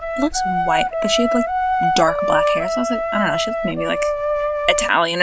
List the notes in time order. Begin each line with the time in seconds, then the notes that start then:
0.00 E5
0.32 F#5
0.90 E5
1.46 F#5
2.06 D5
2.59 E5
3.75 D5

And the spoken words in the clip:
looks white, but she had like dark black hair. So I was like, I don't know. She looked maybe like Italian